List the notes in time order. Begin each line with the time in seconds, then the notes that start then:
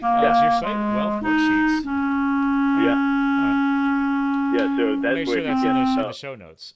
0.02 A#3
0.62 G#3
1.21 D#4
1.83 C#4
5.45 C4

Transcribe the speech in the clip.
Oh, yeah. That's your site? Wealth Worksheets. yeah. All right. Yeah, so that's I'll make sure that's in the, in the show notes.